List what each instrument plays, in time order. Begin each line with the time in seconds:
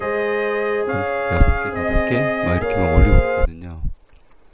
0.00 tuba G#3, trombone G#4, horn C5, trumpet D#5
0.86 tuba C#4, horn C#5, trumpet F5
1.71 tuba C4, horn D#5, trumpet D#5
2.59 tuba A#3, horn C#5, trumpet F5
3.06 horn C5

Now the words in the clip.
한 여섯 개, 다섯 개막 이렇게 막 올리고 그랬거든요.